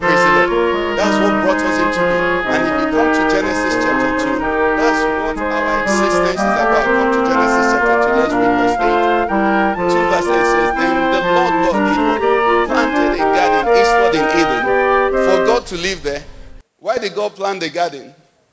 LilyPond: <<
  \new Staff \with { instrumentName = "flute" } { \time 4/4 \tempo 4 = 123 c''4 cis''4 dis''4 c''4~ | c''8 cis''8 dis''4 ais'4 c''4~ | c''4 ais'2 c''4 | d''4 dis''8 d''8 c''2 |
d''8 dis''8 f''2 g''4 | a''4 g''2 a''4 | ais''2 gis''4 g''4 | f''4 g''2 dis''4 | }
  \new Staff \with { instrumentName = "oboe" } { \time 4/4 a'4 ais'2 gis'4~ | gis'2 g'4 gis'4~ | gis'4 g'2 gis'4~ | gis'4 g'2 f'4~ |
f'4 ais'4 c''4 ais'4 | a'4 d''4 c''2 | ais'8 c''8 d''4 c''4 ais'8 c''8 | d''4 dis''4 d''4 c''4 | }
  \new Staff \with { instrumentName = "clarinet" } { \time 4/4 f'2 dis'2 | f'4 dis'2.~ | dis'1 | f'4 ais4 c'2 |
ais8 c'8 d'4 f'4 e'4 | f'2 e'4 f'8 e'8 | d'4 g'8 f'8 dis'8 f'8 g'8 gis'8 | ais'2 g'2 | }
  \new Staff \with { instrumentName = "bassoon" } { \time 4/4 f4 ais8 gis8 g4 gis4 | f4 c8 cis8 dis4 gis,8 ais,8 | c8 cis8 dis2 gis4 | g8 f8 g8 a8 ais4 a4 |
ais4 ais,4 a4 g4 | f4 ais4 c'4 f4 | g8 a8 ais4 c'8 d'8 dis'4 | ais4 dis'4 b4 c'4 | }
>>